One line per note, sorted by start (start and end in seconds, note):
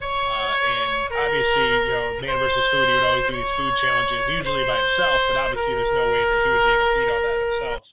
0.01 1.10 C#5
1.10 2.21 A#4
2.27 3.32 C5
3.32 4.43 C#5
4.44 5.56 C5
5.56 7.78 A#4